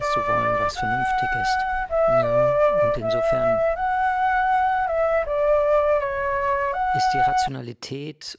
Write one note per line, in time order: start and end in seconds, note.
0.00 0.72 D5
0.75 1.87 F#5
1.89 2.22 E5
2.22 2.97 D5
3.00 3.75 E5
3.75 4.87 F#5
4.87 5.24 E5
5.25 6.00 D5
6.00 6.73 C#5
6.73 7.48 F#5